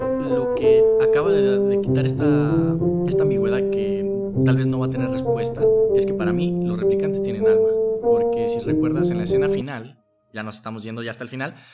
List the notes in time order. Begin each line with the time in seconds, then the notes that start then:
0.00 C4
0.29 B3
0.62 A3
1.23 G3
1.86 C3
2.18 D3
2.48 E3
2.80 F3
3.09 G3
4.35 C3
4.95 C4
5.25 A#3
5.59 A3
5.88 G3
6.19 F3
6.80 G3
7.40 A3
8.02 A#3
8.67 D#3
8.96 F3
9.28 G3